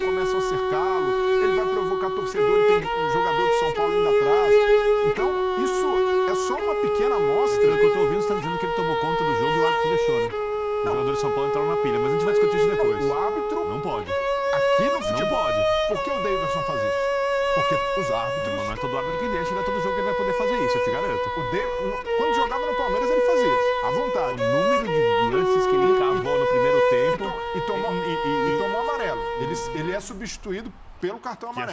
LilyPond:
\new Staff \with { instrumentName = "violin" } { \time 4/4 \tempo 4 = 64 fis'2~ fis'8 gis'8 ais'4 | gis'4. fis'4. gis'4~ | gis'4 ais'2 gis'4~ | gis'2. cis''4 |
dis''4 cis''2. | b'2.~ b'8 ais'8 | b'2 cis''8 ais'8 fis'4 | b'4 ais'2. | }